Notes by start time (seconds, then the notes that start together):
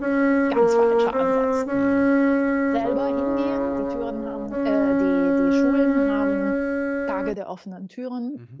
0.00 C#4
0.54 A#3
1.11 C4
1.65 C#4
2.82 C#3
4.49 C#4